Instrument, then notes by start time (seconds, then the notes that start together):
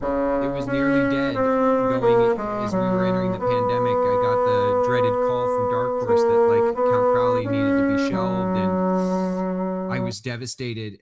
bassoon
0.01 C#3
0.66 C#4
1.34 C4
2.00 A#3
2.37 G#3
2.70 F#3
3.38 B3
6.06 A#3
6.74 B3
7.43 C#4
8.11 F#3